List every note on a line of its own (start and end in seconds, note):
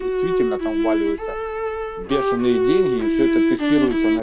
0.00 0.59 F#4
0.59 1.18 E4
1.18 2.08 A4
2.10 2.39 G4
2.39 2.99 F#4
3.01 3.58 E4
3.58 3.88 D4
3.91 4.20 E4